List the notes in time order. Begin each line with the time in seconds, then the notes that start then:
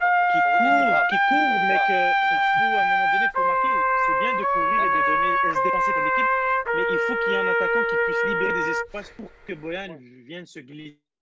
0.00 F5
1.10 G5
3.34 C5
4.41 C#5
5.54 C5
6.66 A#4